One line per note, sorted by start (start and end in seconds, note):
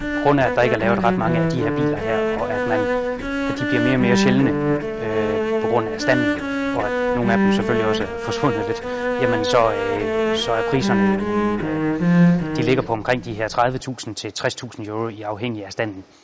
0.00 0.37 D4
0.41 0.59 B3
0.59 0.79 A3
0.82 1.00 G3
1.00 1.20 F#3
1.23 1.57 E3
1.57 1.97 D3
1.99 2.39 A3
2.39 3.19 B3
3.21 3.57 C#4
3.57 3.97 D4
3.98 4.38 G3
4.42 4.81 D3
4.81 5.99 A3
5.99 6.39 D4
6.39 6.79 C#4
6.81 7.21 B3
7.22 7.61 G3
7.61 8.01 A3
8.02 8.82 A#3
8.82 9.60 B3
9.60 10.00 A#3
10.00 10.40 A3
10.40 10.80 A#3
10.81 11.19 G3
11.19 11.59 G#3
11.61 11.99 D#3
11.99 12.39 F3
12.40 12.80 D#3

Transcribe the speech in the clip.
På grund af, at der ikke er lavet ret mange af de her biler her, og at, man, at de bliver mere og mere sjældne øh, på grund af standen, og at nogle af dem selvfølgelig også er forsvundet lidt, jamen så, øh, så er priserne jo en, øh, de ligger på omkring de her 30.000 til 60.000 euro i afhængig af standen.